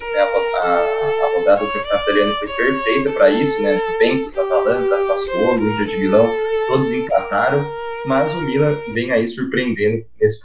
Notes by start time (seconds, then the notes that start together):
0.00 A#4
0.61 A4
1.56 C#5
1.84 D5
2.47 C#5
3.06 A4
4.34 G4
5.27 C5
5.58 A#4
5.85 A4
7.10 A#4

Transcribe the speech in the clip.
Né, a, a, a rodada do campeonato italiano foi perfeita para isso, né? Juventus, Atalanta, Sassuolo, Inter de Milão, todos empataram mas o Milan vem aí surpreendendo nesse